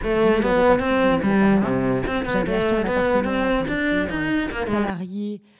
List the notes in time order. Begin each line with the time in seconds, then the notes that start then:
0.03 A3
0.42 B3
0.79 C4
1.22 G3
1.61 C3
2.06 C4
2.25 B3
2.47 A3
2.86 B3
3.24 C4
3.67 D4
4.09 D#4
4.51 A#3
4.66 G#3